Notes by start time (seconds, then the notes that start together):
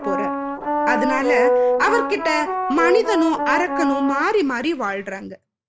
0.00 C#4
0.64 D4
1.21 B3
1.85 C#4
2.16 E4
2.46 F#4
2.76 B3
3.02 E4
3.36 D4
3.65 C#4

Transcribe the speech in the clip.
போறார். அதனால அவர்கிட்ட மனிதனும் அரக்கனும் மாறி மாறி வாழ்றாங்க.